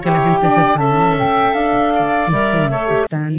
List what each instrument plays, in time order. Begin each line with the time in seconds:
0.00 bassoon E4, clarinet G4, oboe C#5, flute G5
0.41 bassoon D4, oboe D5
0.77 bassoon C#4, clarinet A4, oboe E5, flute A5
1.18 flute G5
1.53 bassoon D4, flute F5
1.95 oboe D5
2.31 bassoon G3, clarinet A#4, flute E5
2.69 bassoon A3, clarinet A4, oboe C#5
2.87 clarinet G4